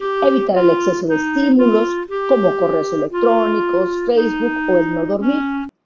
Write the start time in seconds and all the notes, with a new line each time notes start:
0.00 G4
0.52 F4
1.06 D#4
1.55 F4
2.07 G4
3.10 F4
4.13 D#4
5.17 C#4